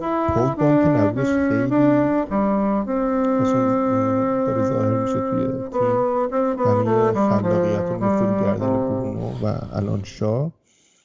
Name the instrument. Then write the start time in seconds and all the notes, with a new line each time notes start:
bassoon
0.00 E4
0.56 D4
1.14 C#4
1.69 D4
2.30 G3
2.85 C4
5.71 B3
6.30 C4
6.56 B3
6.84 A3
7.13 G3
7.41 F3
7.99 G3
8.57 C3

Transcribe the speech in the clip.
پوک بام که نبودش خیلی قشنگ داره ظاهر میشه توی تیم. همه خلاقیت رو میفته رو گردن برونو و الان شا.